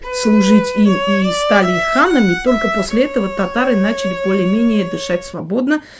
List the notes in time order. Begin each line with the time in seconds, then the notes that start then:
0.03 B4
0.84 C#5
1.22 D5
1.62 E5
2.06 F#5
2.46 E5
2.89 C#5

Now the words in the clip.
служить им и стали их ханами, только после этого татары начали более-менее дышать свободно.